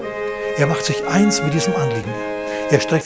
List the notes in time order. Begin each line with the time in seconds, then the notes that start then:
0.00 G#3 G#4 C5 D#5
1.01 C#4 C#5 F5
1.51 A#3 A#4 G5
2.03 G#3 D#4 C5 G#5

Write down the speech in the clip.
Er macht sich eins mit diesem Anliegen. Er streckt